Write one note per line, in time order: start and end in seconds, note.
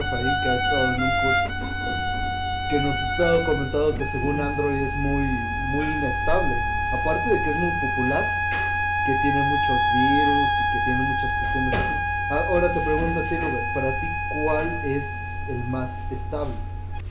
0.00 0.98 F#5
0.98 1.48 F5
1.49 3.99 F#5
3.99 16.99 G#5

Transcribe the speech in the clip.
Efraín que ha estado en un curso, que nos ha estado comentando que según Android es muy, muy inestable. Aparte de que es muy popular, que tiene muchos virus y que tiene muchas cuestiones así. Ahora te pregunto a ti, Robert, para ti, ¿cuál es el más estable?